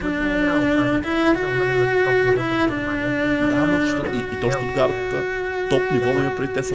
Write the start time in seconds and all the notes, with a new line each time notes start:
0.01 D4
1.03 E4
1.34 F#4
2.36 E4
2.68 D4
4.06 F#4